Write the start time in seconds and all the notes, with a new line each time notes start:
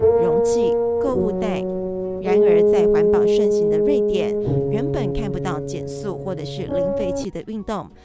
0.00 A#3
1.13 F#3
2.23 G#3
4.46 C#3
6.68 C#4